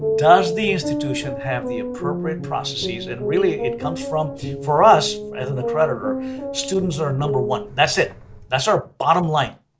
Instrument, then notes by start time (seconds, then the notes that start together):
tuba
0.00 A3
0.82 D4
1.22 C#4
1.61 B3
1.99 F3
2.38 C#3
2.81 F#3
3.19 G#3
3.58 A#3
3.81 C4
3.99 C#4
4.42 C#3
4.82 G#3
5.60 A#3
6.02 C4
6.38 C#4
6.79 F#3
7.22 G#3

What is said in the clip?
does the institution have the appropriate processes? And really, it comes from, for us as an accreditor, students are number one. That's it. That's our bottom line.